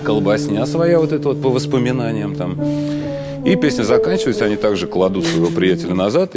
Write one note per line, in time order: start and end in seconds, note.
0.00 2.57 D3
2.58 3.01 D4
3.02 3.42 C#4
3.42 3.85 B3
3.87 4.30 A3
4.32 5.16 G#3
5.16 6.02 E3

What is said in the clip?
колбасня своя вот это вот по воспоминаниям там. И песня заканчивается, они также кладут своего приятеля назад